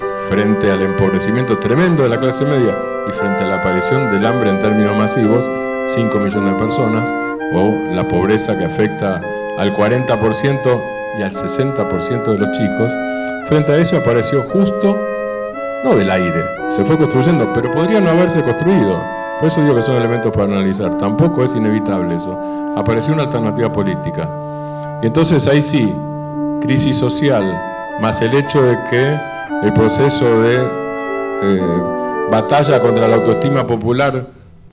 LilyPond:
<<
  \new Staff \with { instrumentName = "trumpet" } { \time 4/4 \tempo 4 = 57 d''2 e''4 f''4 | g''4 e''4 f''4 g''4~ | g''8. gis''2 e''4 fis''16~ | fis''8. e''4 dis''4 e''4 fis''16~ |
fis''8. gis''4 a''4 g''8 fis''8.~ | fis''1~ | fis''2 a''4. g''8 | fis''4 e''4 d''4 e''4 | }
  \new Staff \with { instrumentName = "horn" } { \time 4/4 b'2 c''2 | d''4 c''4 ais'2~ | ais'8. c''2 gis'4 dis''16~ | dis''8. cis''4 c''4 cis''4 b'16~ |
b'4.~ b'16 cis''2 a'16~ | a'1~ | a'1~ | a'4. g'8 fis'4 g'4 | }
  \new Staff \with { instrumentName = "trombone" } { \time 4/4 g'2. a'4 | g'2 f'4 dis'4~ | dis'2~ dis'8. cis'4 gis'16~ | gis'2.~ gis'8. fis'16~ |
fis'8. e'2. d'16~ | d'1~ | d'2 e'8 d'8 e'4 | d'4 cis'4 d'4 b4 | }
  \new Staff \with { instrumentName = "tuba" } { \time 4/4 g2 c'8 b8 a4 | b4 c'4 d'4 dis'4 | dis8. gis2 cis'4 c'16~ | c'8. cis'4 gis4 cis'4 dis'16~ |
dis'8. e'4 cis'4 a4 d'16~ | d'4.~ d'16 d2~ d16~ | d4 d'4 cis'2 | d'4 a4 b8 a8 g8 e8 | }
>>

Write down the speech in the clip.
frente al empobrecimiento tremendo de la clase media y frente a la aparición del hambre en términos masivos, 5 millones de personas, o la pobreza que afecta al 40% y al 60% de los chicos, frente a eso apareció justo, no del aire, se fue construyendo, pero podría no haberse construido. Por eso digo que son elementos para analizar. Tampoco es inevitable eso. Apareció una alternativa política. Y entonces ahí sí, crisis social, más el hecho de que el proceso de eh, batalla contra la autoestima popular